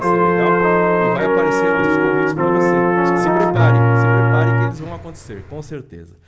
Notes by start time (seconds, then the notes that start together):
0.00 F3 F4 A4 C5
0.62 D#4
1.17 F#3 C#4 A#4
1.78 D#3 F#4
2.35 F3 C4 F4 A4
2.94 C#4
3.25 D#4
3.53 A#2 C#4 A#4